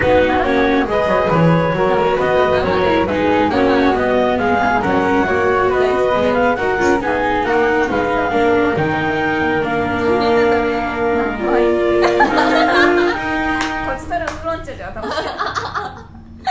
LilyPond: <<
  \new Staff \with { instrumentName = "clarinet" } { \time 4/4 \tempo 4 = 137 b'4 cis''4 dis''4 cis''4~ | cis''4 dis''4 cis''4 b'4 | cis''4 dis''4 f''4 fis''4~ | fis''4 dis''4. f''8 fis''4 |
gis''4 fis''4 f''2 | g''2 f''2~ | f''2 d''2 | f''2 g''2 | }
  \new Staff \with { instrumentName = "flute" } { \time 4/4 fis'2 b'2 | ais'4 b'4 ais'4 gis'4 | fis'2 gis'4 ais'4 | cis''4 b'2 ais'4 |
gis'4 ais'4 b'4 ais'4~ | ais'1~ | ais'1~ | ais'1 | }
  \new Staff \with { instrumentName = "viola" } { \time 4/4 dis'4 cis'4 gis'2 | fis'2~ fis'8 e'8 dis'4 | cis'4 b2 cis'4 | fis'2 b4 fis'8 f'8 |
dis'2. d'4 | dis'2 d'2~ | d'2 f'2 | dis'4 f'4 dis'2 | }
  \new Staff \with { instrumentName = "double bass" } { \time 4/4 b4 ais4 gis8 fis8 e4 | fis4 b4 fis4 gis4 | ais4 b4 gis4 fis4 | ais4 b4 gis4 dis'8 cis'8 |
b4 ais4 gis4 ais4 | dis2 ais2~ | ais1 | c'4 d'4 dis'2 | }
>>